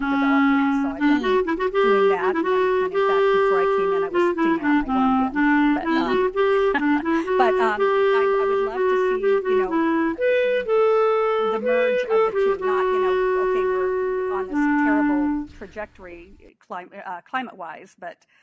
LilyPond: \new Staff \with { instrumentName = "clarinet" } { \time 4/4 \tempo 4 = 124 cis'2 d'8 fis'8 e'16 fis'16 g'8~ | g'8 fis'16 e'16 fis'4 g'2~ | g'8 f'8 e'8 d'8 c'4 d'4 | e'8 fis'8 g'4 d'8 e'8 fis'4 |
g'2 fis'4 g'8 fis'8 | e'4 b'4 a'2 | b'4 a'8 g'8 fis'2~ | fis'2 d'2 | }